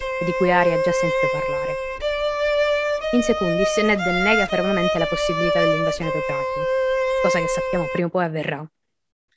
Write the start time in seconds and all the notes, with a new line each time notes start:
0.00 C5
2.00 D5
3.00 D#5
3.98 F5
4.49 D#5
4.97 D5
6.01 C5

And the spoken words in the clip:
e di cui Arya ha già sentito parlare. In secundis, Ned nega fermamente la possibilità dell'invasione Dothraki, cosa che sappiamo prima o poi avverrà.